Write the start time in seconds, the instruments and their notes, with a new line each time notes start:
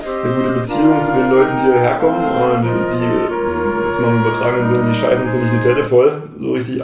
0.00 bassoon C4, clarinet G4, oboe C5, flute D#5
0.66 bassoon D4, clarinet F4, oboe A#4, flute F5
1.30 bassoon D#4, clarinet D#4, flute G5
1.96 bassoon A3, clarinet C4, oboe C5, flute F5
2.61 bassoon F3, clarinet F4, oboe A#4, flute D#5
2.98 oboe A4
3.28 bassoon A#3, oboe A#4, flute C#5
4.24 bassoon G#3
4.57 bassoon G3, clarinet D#4, flute D#5
5.23 bassoon G#3, oboe G#4, flute C5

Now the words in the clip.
eine gute Beziehung zu den Leuten, die hierher kommen. Und die, jetzt mal im übertragenen Sinne, die scheißen uns ja nicht die Toilette voll, so richtig